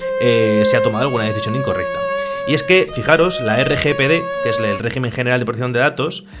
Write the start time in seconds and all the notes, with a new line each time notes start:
0.00 C5
0.93 C#5
2.88 D#5
3.87 C#5